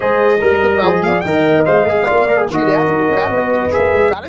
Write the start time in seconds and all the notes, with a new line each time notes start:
0.00 G#3 G#4 C5 D#5
0.38 G3 A#4
0.82 F3 G#4 C5
1.02 D5 F5
1.21 D#3 D#5 G5
1.27 A#4
1.65 G#3 C5 F5
1.89 G#4
2.05 A#3 F4 D5
2.27 A#4
2.37 G#4
2.48 D#3 F#4 A#4 D#5
2.87 D#4
3.10 C#4
3.29 B3 B4
3.71 G#4 E5
3.77 A#3
3.92 G#3